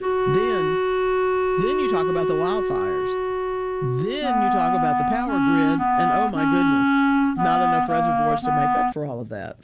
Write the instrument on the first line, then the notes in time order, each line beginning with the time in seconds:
clarinet
0.00 F#4
4.21 B3
5.26 C#4
5.78 B3
6.34 C#4
7.36 B3
7.87 A#3
8.41 B3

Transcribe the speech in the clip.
Then then you talk about the wildfires. Then you talk about the power grid, and oh my goodness, not enough reservoirs to make up for all of that.